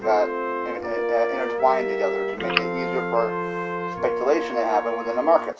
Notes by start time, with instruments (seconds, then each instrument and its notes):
0.00 tuba A3, trombone C4, horn F4, trumpet C5
0.79 trombone A#3, tuba A#3, trumpet D5
1.58 tuba G3, horn G4, trumpet E5
2.37 tuba F3, trombone C4, horn A4, trumpet F5
3.16 trombone F4, trumpet C5
3.93 tuba A#3, horn A#4, trumpet C#5